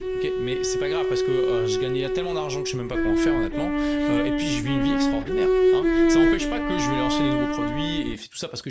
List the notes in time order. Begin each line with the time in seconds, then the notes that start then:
0.01 F#4
2.92 E4
3.51 D4
4.64 C#4
5.27 F#4
5.82 E4
6.38 D4